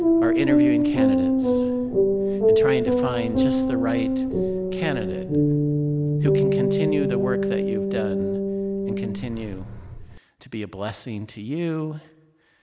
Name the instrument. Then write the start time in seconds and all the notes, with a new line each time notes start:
tuba
0.00 E4
0.45 D4
0.96 C4
1.43 B3
1.93 G3
2.40 A3
2.85 B3
3.34 C4
4.33 F#3
5.28 D3
6.23 G3